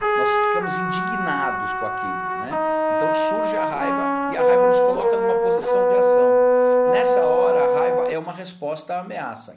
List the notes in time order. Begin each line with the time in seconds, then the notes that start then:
0.01 G#4
0.62 F#4
2.50 D#4
3.78 C#4
4.36 B3
4.99 A#3
5.62 B3